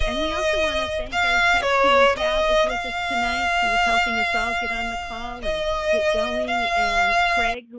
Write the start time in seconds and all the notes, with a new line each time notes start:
0.00 D#5
1.12 F5
1.61 C#5
2.16 D#5
2.69 F5
5.42 D#5
6.47 F5